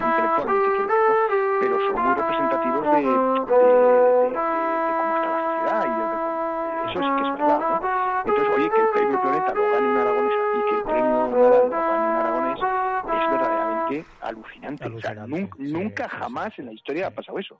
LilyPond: \new Staff \with { instrumentName = "trombone" } { \time 4/4 \tempo 4 = 138 e'4 g'4 a'4 g'4~ | g'8 f'8 e'4. d'8 c'4 | b2 e'2~ | e'1 |
cis'4 d'8 e'8 fis'4 gis'4 | a'8 gis'8 fis'4 gis'2~ | gis'4 dis'4 b4 e'4~ | e'4 fis'4 e'2 | }